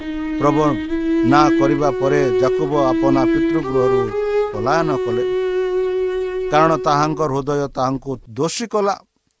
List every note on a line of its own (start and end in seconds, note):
0.00 0.88 D#4
0.88 1.79 E4
1.79 2.70 F#4
2.73 3.62 E4
3.62 4.08 G4
4.09 4.53 G#4
4.53 7.26 F#4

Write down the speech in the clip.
ପ୍ରବ ନା କରିବା ପରେ ଜାକୁବ ଆପନା ପିତୃଗୃହରୁ ପଳାୟନ କଲେ। କାରଣ ତାହାଙ୍କ ହୃଦୟ ତାହାଙ୍କୁ ଦୋଷୀ କଲା।